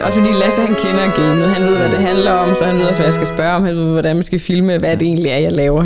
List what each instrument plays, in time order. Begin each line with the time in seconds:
0.00 cello G#3, viola G#4, violin C5 D#5
0.68 cello C#4, violin C#5 E5
1.03 cello B3
1.36 cello A#3, viola F#4, violin F#5
2.05 cello B3, violin B4 D#5
2.77 cello E3, viola G#4, violin E5